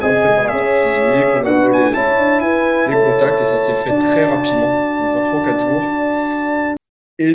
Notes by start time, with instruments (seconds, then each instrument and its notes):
0.00 tuba C4, trombone G#4, horn D#5, trumpet G#5
0.28 tuba G#3
0.48 tuba C#4, horn C#5, trumpet E5
1.43 tuba D4, trombone F#4, horn B4, trumpet F#5
1.72 trumpet G#5
1.93 tuba C#4, trombone E4, horn C#5, trumpet A5
2.17 tuba D4
2.40 tuba E4, horn B4, trumpet G#5
2.90 tuba A3, horn C#5, trumpet A5
3.87 tuba D4, trombone F#4, horn D5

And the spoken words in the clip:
d'un préparateur physique, on a loué les, les contacts et ça s'est fait très rapidement, donc en 3-4 jours. Et